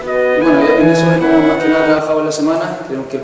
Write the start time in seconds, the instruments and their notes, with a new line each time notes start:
0.00 cello B3, horn F#4 B4
0.06 trumpet D#5
0.39 horn E4, trumpet G#5
0.61 trumpet D#5
0.80 cello E3, trumpet G#5
1.19 horn C#4 A#4, cello E4, trumpet F#5
1.56 cello D#4, horn D#4 B4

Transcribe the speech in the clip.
Y bueno, en eso hemos más que nada trabajado en la semana, creemos que el